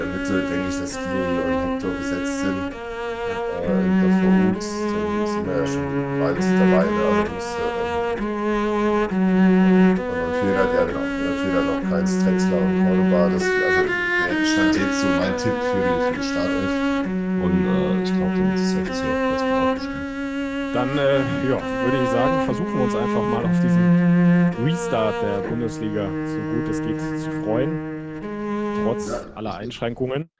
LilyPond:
\new Staff \with { instrumentName = "cello" } { \time 4/4 \tempo 4 = 66 cis'4 c'4 cis'4 ais4 | fis4 gis4 cis4 fis8 gis8 | ais4 gis4 fis4 b4 | cis'4 fis4.~ fis16 fis'8 f'8 dis'16~ |
dis'16 cis'8 b4 cis'4 fis4~ fis16~ | fis8. c'4 cis'2 c'16~ | c'8. gis4 f4~ f16 ais4 | dis2. gis4 | }